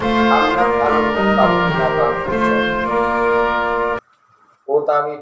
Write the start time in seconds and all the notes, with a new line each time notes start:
0.00 A3 F4 C5 F5
0.57 A#3 A#4 D5
0.87 A3
1.14 G3 D#4 D#5
1.41 F3 F4 D5
1.68 D#3 G4
1.75 C5
2.27 A3 F4 C5
2.83 A#3 A#4 D5